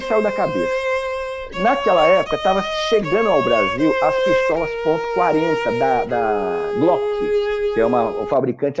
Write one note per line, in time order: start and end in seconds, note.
0.00 1.49 C5
1.52 2.26 C#5
2.26 3.02 D#5
3.04 3.78 C#5
3.78 4.54 C5
4.56 6.08 A#4
6.10 8.34 G#4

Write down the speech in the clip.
saiu da cabeça. Naquela época, estava chegando ao Brasil as pistolas .40 da, da Glock, que é uma, um fabricante